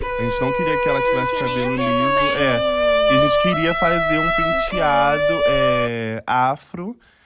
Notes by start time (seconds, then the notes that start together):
0.02 B4
1.77 C#5
2.35 D5
3.52 E5
4.71 D5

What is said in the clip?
A gente não queria que ela tivesse cabelo liso. É. Do... E a gente queria fazer um penteado é, afro.